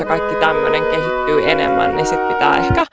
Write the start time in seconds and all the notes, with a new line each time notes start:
0.00 G#3 G#4 B4 D#5
0.50 A#3
0.96 B3 F#4
1.45 C#4 F5
1.90 D#4 A#4 F#5
2.38 C#4 F4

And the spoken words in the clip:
ja kaikki tämmöinen kehittyy enemmän, niin sit pitää ehkä,